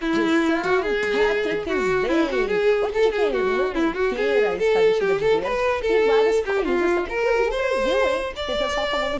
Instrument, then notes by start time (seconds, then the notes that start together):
violin
0.01 E4
0.63 F#4
0.82 G#4
1.68 F#4
2.08 E4
2.31 F#4
2.48 G#4
2.94 A4
3.12 G#4
3.32 F#4
3.74 E4
3.94 F#4
4.16 G#4
4.58 A4
5.00 G4
5.20 A4
5.44 B4
5.81 A4
6.45 G4
6.64 F4
7.09 A#4
7.50 C5
8.35 D5